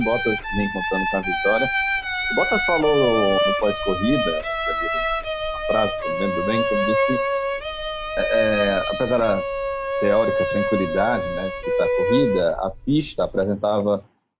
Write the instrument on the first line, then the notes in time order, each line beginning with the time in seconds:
violin
0.00 G5
0.43 A5
1.23 G5
2.02 F#5
2.81 D5
3.62 D#5
4.43 E5
5.23 D#5
6.01 C#5
7.60 D#5
9.23 C#5
11.63 B4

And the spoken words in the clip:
Bottas se reencontrando com a vitória. O Bottas falou no, no pós-corrida, Danilo, uma frase que eu lembro bem, que ele disse que, é, é apesar da teórica tranquilidade né, para a corrida, a pista apresentava